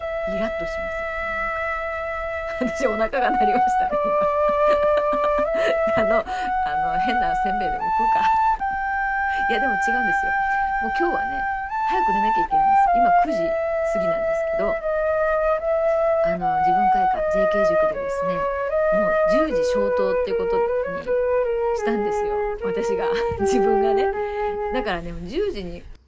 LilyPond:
\new Staff \with { instrumentName = "flute" } { \time 4/4 \tempo 4 = 77 e''1 | fis''4 d''2 e''4 | fis''2 a''4 g''4~ | g''2. a''4 |
g''8 f''8 e''2 dis''4 | e''4 fis''4 dis''4 cis''4 | dis''4 b'4 ais'8 b'16 cis''16 b'8 ais'8 | gis'4 ais'4 g'4 gis'4 | }